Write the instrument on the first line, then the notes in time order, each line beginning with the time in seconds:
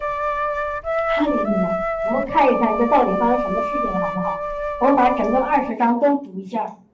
flute
0.00 D5
0.83 E5
1.26 D5
1.44 E5
2.28 D5